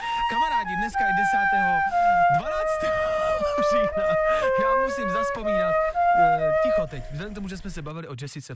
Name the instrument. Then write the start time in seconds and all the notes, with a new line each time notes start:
flute
0.00 A#5
0.64 G#5
0.93 G5
1.90 F5
2.42 D#5
3.40 D5
3.91 D#5
4.41 C5
4.88 C#5
5.42 D#5
5.93 F5
6.38 D#5